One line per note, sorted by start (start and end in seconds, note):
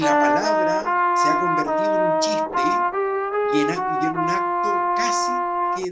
0.01 0.42 D4
0.42 0.84 D#4
0.85 1.66 F4
1.66 2.49 D#4
2.53 2.92 F4
2.92 3.32 G4
3.32 3.74 G#4
3.75 4.14 F#4
4.14 5.81 F4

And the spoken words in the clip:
la palabra se ha convertido en un chiste y en, un acto casi que